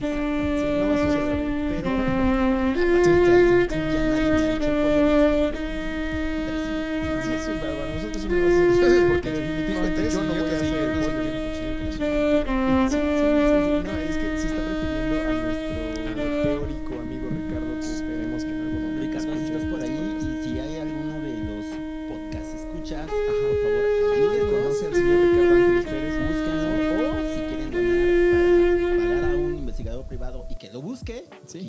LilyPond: \new Staff \with { instrumentName = "viola" } { \time 4/4 \tempo 4 = 65 d'2 c'4 f'4 | dis'4 d'4 dis'2~ | dis'4 f'4 dis'2~ | dis'4 d'8 c'8 d'4 dis'4~ |
dis'4. d'8 dis'2~ | dis'1~ | dis'4 gis'2 f'4 | dis'2 f'2 | }